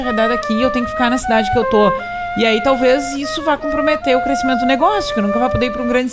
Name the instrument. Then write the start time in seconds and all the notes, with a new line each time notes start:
flute
0.01 D#5
0.41 D5
0.81 D#5
1.21 F#5
1.61 C5
1.98 F5
3.21 D#5
3.38 C#5
3.59 D#5
4.00 F5
4.78 D5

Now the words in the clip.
arredar daqui, eu tenho que ficar na cidade que eu tô. E aí talvez isso vá comprometer o crescimento do negócio, que nunca vai poder ir para um grande